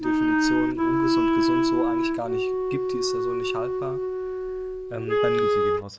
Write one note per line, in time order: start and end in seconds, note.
0.00 0.72 D#4
0.75 2.19 E4
2.19 5.07 F#4
5.07 5.79 G#4